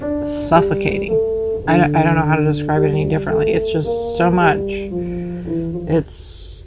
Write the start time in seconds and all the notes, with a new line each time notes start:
0.00 D4
0.53 G3
1.07 A3
1.65 D3
2.74 G3
3.28 A3
3.84 A#3
4.39 G3
4.90 F3
5.46 E3
5.73 F3